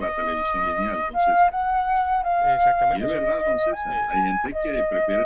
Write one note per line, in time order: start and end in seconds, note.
0.00 1.12 D#5
1.12 1.50 F5
1.50 2.23 F#5
2.23 2.98 F5
2.99 3.72 D#5
3.72 4.47 G#5
4.52 5.25 D#5